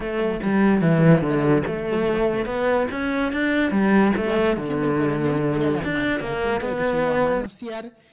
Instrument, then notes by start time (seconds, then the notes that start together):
cello
0.00 A3
0.42 G3
0.81 E3
1.21 D3
1.66 A3
2.45 B3
2.91 C#4
3.32 D4
3.71 G3
4.16 A3
4.56 D3
5.83 D4
6.20 A#3
6.60 B3